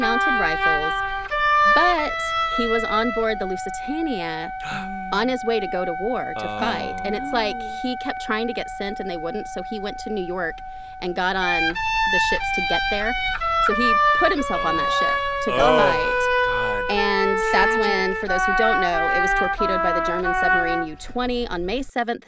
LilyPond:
\new Staff \with { instrumentName = "oboe" } { \time 4/4 \tempo 4 = 92 g'2 d''4 e''4~ | e''4 fis''2.~ | fis''1~ | fis''1~ |
fis''4. g''8 a''4 g''4 | fis''8 e''8 d''4 cis''2 | b'2 a'2 | fis'4 g'4 e'4 fis'4 | }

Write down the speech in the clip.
Mounted Rifles, but he was on board the Lusitania on mm. his way to go to war to fight. And it's like Oh. he kept trying to get sent and they wouldn't. So he went to New York and got on the ships to get there. So he put himself on that oh, ship to go Oh, fight. God. And that's when, for those who don't know, it was torpedoed by the German submarine U 20 on May 7th,